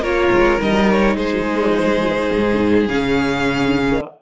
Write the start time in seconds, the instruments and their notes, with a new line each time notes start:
0.00 cello A#3, viola F4, violin A#4 C#5
0.31 cello G#3
0.60 cello G3, viola D#4, violin D#5
0.90 violin C#5
1.15 cello G#3, violin G#4 C5
2.31 cello G#2
2.88 cello C#3, viola C#4, violin F5